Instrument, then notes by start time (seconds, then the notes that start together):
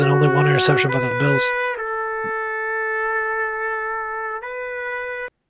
trumpet
0.00 F#4
0.88 B4
1.77 A4
4.42 B4